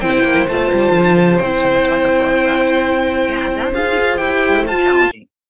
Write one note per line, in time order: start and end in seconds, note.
0.00 0.23 C4
0.00 0.49 E4
0.00 5.11 C5
0.00 0.47 G5
0.23 0.46 A#3
0.47 0.71 A3
0.47 1.42 F4
0.47 1.38 A5
0.73 0.91 G3
0.91 1.38 F3
1.38 3.73 C4
1.38 3.74 E4
1.38 3.71 G5
3.74 4.19 F4
3.74 4.18 G#4
3.74 4.17 F5
4.17 4.65 E4
4.17 4.65 G4
4.17 4.63 G5
4.66 5.11 F4
4.66 5.11 A5